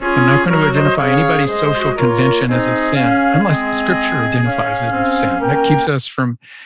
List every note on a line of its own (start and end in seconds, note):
0.00 0.47 C#4
0.00 0.48 F4
0.00 0.48 G#4
0.00 0.72 C#5
0.47 0.97 F#3
0.47 0.97 F#4
0.47 0.72 A#4
0.73 0.98 C5
0.73 0.98 D#5
0.98 1.48 C#3
0.98 1.72 G#4
0.98 1.47 C#5
0.98 1.47 F5
1.47 1.97 G#3
1.47 1.95 C5
1.47 1.97 D#5
1.75 1.97 F#4
1.95 2.46 A#3
1.95 2.46 F4
1.95 2.44 A#4
1.95 2.46 C#5
2.47 2.97 C4
2.47 2.95 D#4
2.47 5.42 G#4
2.47 2.94 D#5
2.94 3.44 C#4
2.94 3.42 C#4
2.94 3.43 F5
3.42 4.40 G#3
3.42 4.43 C4
3.42 4.43 D#5
4.43 5.87 C#4
4.43 4.91 C#4
4.43 5.42 F5
4.91 5.39 C4
5.39 5.87 A#3
5.39 5.87 A#4
5.39 5.87 G5